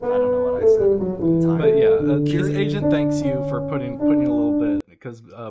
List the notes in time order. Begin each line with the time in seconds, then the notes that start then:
0.02 B3
0.60 A3
0.79 G3
0.99 F#3
1.19 E3
1.61 A3
1.99 D3
2.81 D4
3.21 C#4
3.99 D4